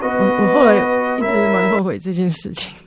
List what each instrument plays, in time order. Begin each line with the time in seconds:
0.00 tuba B3, trombone F#4, horn B4, trumpet D#5
1.19 tuba C#4, trombone E4, horn A#4, trumpet E5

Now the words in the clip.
我我后来一直蛮后悔这件事情。